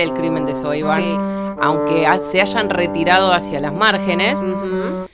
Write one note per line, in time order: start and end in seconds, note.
0.02 0.80 C3
0.80 1.55 G3
1.55 2.33 D3
2.35 3.89 G2
3.89 4.67 G3
4.70 5.06 F#3